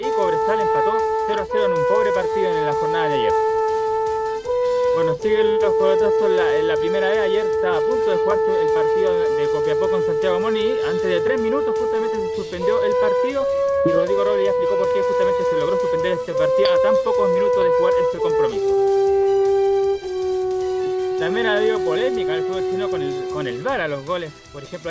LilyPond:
\new Staff \with { instrumentName = "horn" } { \time 4/4 \tempo 4 = 81 a'2 b'4 a'4~ | a'2 b'4 a'4~ | a'1~ | a'1~ |
a'4 b'4 cis''4 b'4~ | b'2 c''4 b'4~ | b'8 a'8 g'2 fis'4~ | fis'1 | }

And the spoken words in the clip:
y Cobresal empató 0-0 en un pobre partido en la jornada de ayer. Bueno, siguen los colotazos la, en la primera vez. Ayer estaba a punto de jugarse el partido de Copiapó con Santiago Moni. Antes de tres minutos justamente se suspendió el partido y Rodrigo Robles ya explicó por qué justamente se logró suspender este partido a tan pocos minutos de jugar este compromiso. También ha habido polémica en el fútbol chino con el, con el VAR a los goles. Por ejemplo,